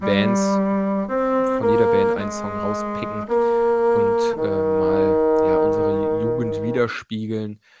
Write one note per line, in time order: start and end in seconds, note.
0.00 1.08 G3
1.08 1.61 C4
1.61 2.16 A#3
2.18 3.27 G#3
3.28 4.35 A#3
4.35 6.81 D#3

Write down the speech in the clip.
Bands von jeder Band einen Song rauspicken und äh, mal ja unsere Jugend widerspiegeln,